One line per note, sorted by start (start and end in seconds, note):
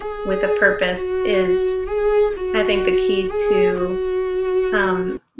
0.00 0.93 G#4
0.96 1.86 F#4
1.86 2.33 G#4
2.36 3.29 F#4
3.29 3.76 G#4
3.77 5.17 F#4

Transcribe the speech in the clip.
with a purpose is, I think, the key to um,